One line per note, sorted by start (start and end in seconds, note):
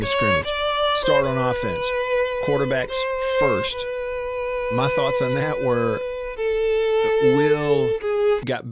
0.02 0.43 C#5
0.44 1.02 D5
1.02 1.22 C5
1.22 2.86 B4
2.88 3.70 C5
3.71 6.36 B4
6.36 8.00 A4
8.01 8.42 G#4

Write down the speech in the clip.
the scrimmage. Start on offense. Quarterbacks first. My thoughts on that were uh, Will got